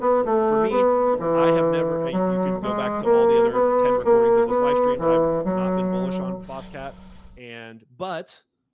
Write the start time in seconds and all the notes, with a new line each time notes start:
0.00 B3
0.25 A3
0.69 B3
1.19 E3
2.12 F#3
2.62 G#3
3.03 A#3
3.52 B3
4.04 A#3
4.47 B3
4.99 E3
5.44 F#3